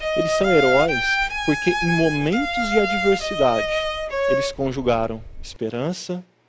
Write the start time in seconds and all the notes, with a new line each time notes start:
0.00 D#5
0.43 F5
0.87 G5
1.29 G#5
2.32 F5
3.20 D#5
4.10 C#5